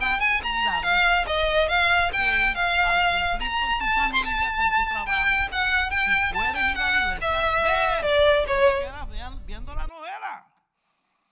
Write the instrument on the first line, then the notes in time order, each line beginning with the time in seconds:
violin
0.00 G5
0.20 G#5
0.43 A#5
0.82 F5
1.26 D#5
1.68 F5
2.12 G5
2.54 F5
3.40 A#5
3.80 A5
4.12 C6
4.25 A5
5.06 G5
5.51 F#5
5.90 G5
6.34 A5
6.54 G5
6.75 F#5
7.21 E5
8.02 D5
8.47 C#5